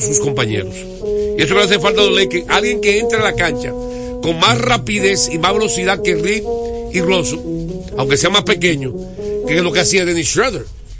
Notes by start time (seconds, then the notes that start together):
0.00 G#3
0.50 F#3
1.00 G#3
1.49 A#3
1.97 B3
2.48 G#3
2.99 A#3
3.47 B3
4.46 B2
4.97 B3
5.47 A#3
5.96 G#3
6.44 A#3
6.96 B3
7.43 E3
7.67 F#3
7.91 G#3
8.20 F#3
8.43 F3
8.68 C#3
8.91 F#3
9.17 G#3
9.43 B3
9.66 G#3